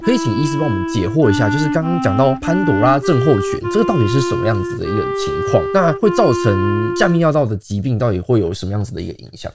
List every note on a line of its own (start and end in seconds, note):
0.01 1.19 E4
1.19 1.79 D4
1.79 2.39 C4
2.40 3.00 D4
3.00 3.60 G4
3.60 4.80 F4
4.81 6.01 G4
6.01 7.19 F4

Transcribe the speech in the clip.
可以请医师帮我们解惑一下，就是刚刚讲到潘朵拉症候群，这个到底是什么样子的一个情况？那会造成下泌尿道的疾病，到底会有什么样子的一个影响？